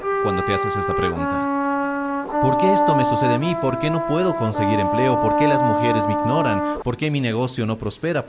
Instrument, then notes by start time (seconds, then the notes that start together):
trombone
0.00 G4
1.15 C#4
2.31 D4
3.40 E4
4.52 D4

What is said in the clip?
cuando te haces esta pregunta? ¿Por qué esto me sucede a mí? ¿Por qué no puedo conseguir empleo? ¿Por qué las mujeres me ignoran? ¿Por qué mi negocio no prospera?